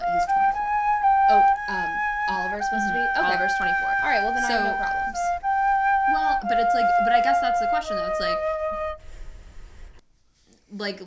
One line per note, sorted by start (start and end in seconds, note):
0.00 0.26 F5
0.27 0.52 G5
0.53 1.02 G#5
1.02 1.54 G5
1.54 2.56 G#5
2.58 5.13 G5
5.13 5.39 F5
5.42 6.42 G5
6.42 7.83 F5
7.83 8.99 D#5